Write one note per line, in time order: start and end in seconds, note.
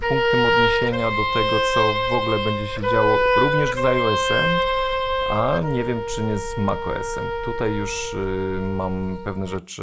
0.02 0.92 A#4
0.92 2.79 C5
2.82 3.75 B4
3.75 5.62 C5
5.62 9.58 A#4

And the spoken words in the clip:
punktem odniesienia do tego, co w ogóle będzie się działo również z iOS-em, a nie wiem, czy nie z macOS-em. Tutaj już y, mam pewne rzeczy,